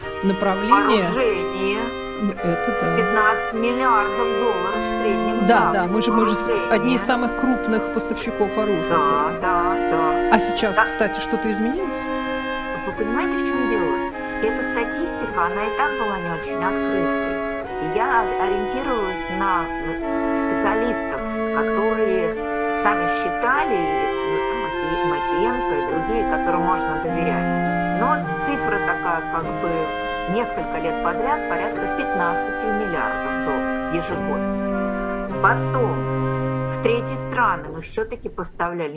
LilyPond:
<<
  \new Staff \with { instrumentName = "flute" } { \time 4/4 \tempo 4 = 51 dis''2 f''4 dis''4 | f''4 d''4 ais'4 dis''4 | f''4 g''4 gis''4. ais''8 | gis''2 e''4 fis''4 |
gis''4 e''2 f''4 | g''8 ais''8 a''4 g''4 f''4 | g''4 f''2 g''4 | dis''4 d''4 c''2 | }
  \new Staff \with { instrumentName = "oboe" } { \time 4/4 ais'4 c''4 d''4 c''4~ | c''4 ais'4 f'4 c''4 | ais'2 c''4 cis''4 | gis'8. ais'16 c''4 cis''4 b'4~ |
b'4 a'4 cis''4 d''4 | c''2~ c''8 ais'8 gis'4 | g'4 c''4 ais'8 gis'8 g'4~ | g'4. f'8 dis'2 | }
  \new Staff \with { instrumentName = "viola" } { \time 4/4 g'2 gis'4 g'4 | f'2 d'4 g'4 | f'4 dis'2 f'4 | dis'4 gis'2 fis'4 |
e'2 a'2 | g'4 f'4 e'4 c'8 d'8 | dis'2 d'2 | c'4 b4 c'2 | }
  \new Staff \with { instrumentName = "double bass" } { \time 4/4 dis'4 c'4 b4 c'8 ais8 | a4 ais2 c'4 | d'4 dis'4 c'4 cis'4 | c'4 gis4 cis'4 dis'4 |
e'4 cis'4 a4 d'4 | e'4 f'4 c'4 f4 | dis4 gis4 ais4 b4 | c'4 g4 c2 | }
>>